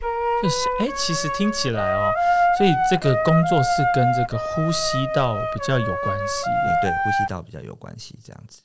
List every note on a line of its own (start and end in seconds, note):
0.02 0.42 A#4
0.42 0.85 B4
0.87 1.72 C#5
1.73 2.15 D#5
2.15 2.56 F5
2.56 2.98 F#5
3.02 3.42 D#5
3.42 4.28 F5
4.30 5.58 D#5
5.58 6.43 C#5
6.43 6.84 F5
6.84 7.27 G5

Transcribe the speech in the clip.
所以，哎，其实听起来哦，所以这个工作是跟这个呼吸道比较有关系的。对，呼吸道比较有关系，这样子。